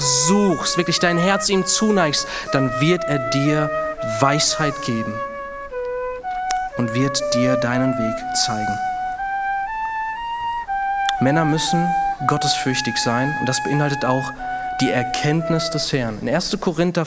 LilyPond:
\new Staff \with { instrumentName = "flute" } { \time 4/4 \tempo 4 = 121 b'4 cis''4 dis''4 cis''4~ | cis''4 dis''4 e''4 dis''4 | e''4 dis''8 cis''2 b'8~ | b'8 fis''4 cis''4 d''4 e''8~ |
e''8 fis''2 g''4 a''8~ | a''8 ais''4 g''4 fis''8 g''16 a''16 g''8~ | g''8 fis''4 gis''2~ gis''8~ | gis''4 fis''2 e''4 | }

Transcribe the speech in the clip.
suchst, wirklich dein Herz ihm zuneigst, dann wird er dir Weisheit geben und wird dir deinen Weg zeigen. Männer müssen gottesfürchtig sein und das beinhaltet auch die Erkenntnis des Herrn. In 1. Korinther